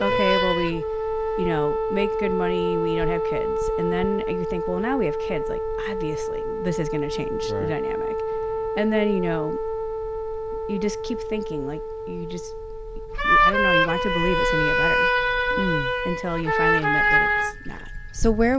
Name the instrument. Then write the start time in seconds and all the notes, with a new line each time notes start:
oboe
0.00 B4
0.71 A4
13.17 D5
13.53 C5
13.87 B4
16.45 A4
16.82 G#4